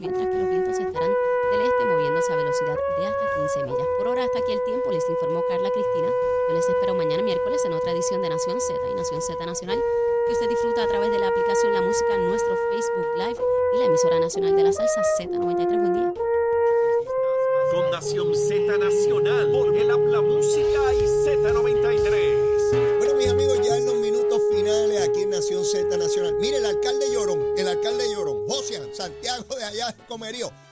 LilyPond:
\new Staff \with { instrumentName = "horn" } { \time 4/4 \tempo 4 = 65 fis'4 b'2 cis''4 | b'1~ | b'2~ b'8 ais'4.~ | ais'2~ ais'8 b'4 g'8 |
dis''8 f'4 ais'4 c''4 gis'8~ | gis'1~ | gis'1~ | gis'1 | }